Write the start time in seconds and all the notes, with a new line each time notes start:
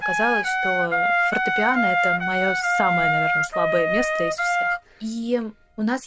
0.00 G#5
0.43 F#5
0.90 F5
1.31 F#5
1.75 F5
2.20 F#5
2.62 F5
3.52 D#5
4.37 F5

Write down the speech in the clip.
казалось, что фортепиано— это мое самое, наверное, слабое место из всех. И у нас